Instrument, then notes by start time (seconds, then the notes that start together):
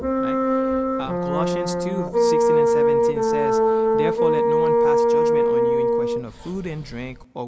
bassoon
0.00 C4
1.07 F3
2.12 A#3
3.13 A3
4.15 A#3